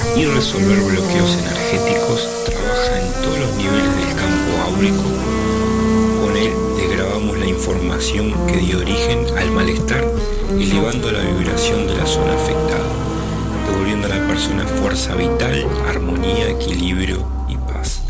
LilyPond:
\new Staff \with { instrumentName = "double bass" } { \time 4/4 \tempo 4 = 115 ais8 a8 g4 f4 ais4~ | ais4 b4 c'4 cis'4 | d'4 g4 a2~ | a1 |
f4 ais4 a4 ais8 gis8 | g8 dis8 gis8 f8 ais4 dis4~ | dis2 dis'4 d'4 | c'4 ais4 gis4 ais4 | }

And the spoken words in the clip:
y resolver bloqueos energéticos, trabaja en todos los niveles del campo áurico con él desgrabamos la información que dio origen al malestar, elevando la vibración de la zona afectada, devolviendo a la persona fuerza vital, armonía, equilibrio.